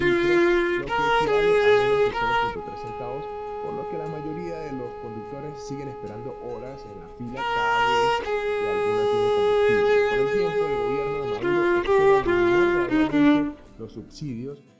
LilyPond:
\new Staff \with { instrumentName = "violin" } { \time 4/4 \tempo 4 = 142 f'2 ais'4 gis'4~ | gis'4 ais'4 gis'2~ | gis'1~ | gis'1~ |
gis'4. ais'2 gis'8~ | gis'1~ | gis'2. f'4 | g'4 f'4. dis'8 d'4 | }